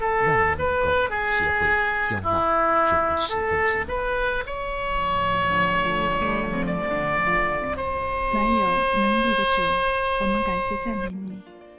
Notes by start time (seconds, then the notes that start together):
0.00 A4
0.58 B4
1.10 G#4
2.23 E4
3.29 A4
3.88 B4
4.46 C#5
6.66 D5
7.76 C5